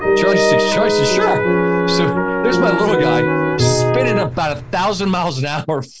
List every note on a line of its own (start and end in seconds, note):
0.00 0.72 G3
0.00 1.43 D#4
0.00 0.72 A#4
0.00 0.71 D#5
0.71 1.08 G#3
0.71 2.16 G#4
0.71 2.14 B4
1.08 1.43 F#3
1.43 2.14 F3
1.43 2.86 C#4
2.14 2.50 F#3
2.14 4.31 F#4
2.14 2.87 A#4
2.50 2.85 F3
2.85 3.56 D#3
2.85 3.24 B3
2.85 3.58 B4
3.24 3.59 C#4
3.58 4.29 B2
3.58 4.31 D#4
3.58 4.30 G#4